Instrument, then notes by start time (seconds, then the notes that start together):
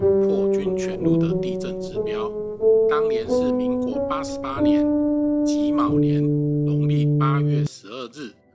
tuba
0.00 G3
0.63 F#3
1.01 E3
1.28 F#3
1.94 G#3
2.59 A3
3.28 B3
3.91 C#4
4.57 D4
5.88 D3